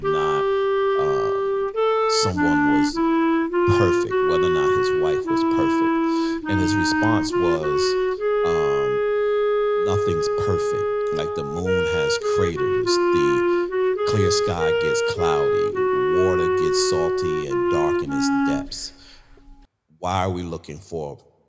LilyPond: \new Staff \with { instrumentName = "clarinet" } { \time 4/4 \tempo 4 = 103 g'2. a'4 | d'4 e'4 f'4 fis'4~ | fis'4 e'2 dis'4~ | dis'8 f'8 fis'4 gis'2~ |
gis'1 | ais'4 gis'8 fis'8 f'4. fis'8 | gis'4 ais'4 gis'4 fis'4~ | fis'2 f'4 cis'4 | }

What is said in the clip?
not um, someone was perfect, whether or not his wife was perfect. And his response was, um, nothing's perfect like the moon has craters, the clear sky gets cloudy, water gets salty and dark in its depths. Why are we looking for